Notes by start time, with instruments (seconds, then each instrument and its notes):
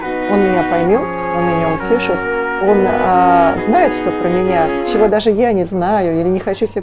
0.00 bassoon B2, viola D#4, flute F#4, trumpet B4
0.87 bassoon F3, viola C#4, flute G#4, trumpet C#5
1.78 bassoon F#3, flute F#4, trumpet A#4
2.22 bassoon A#3
2.65 bassoon D#3, viola B3, trumpet B4
3.10 bassoon C#3, viola C#4, trumpet A#4
3.53 bassoon B2, viola D#4, trumpet G#4
4.43 bassoon C#3, viola C#4, flute F4
4.86 viola B3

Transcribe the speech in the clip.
он меня поймет, он меня утешит, он а, знает все про меня, чего даже я не знаю или не хочу себе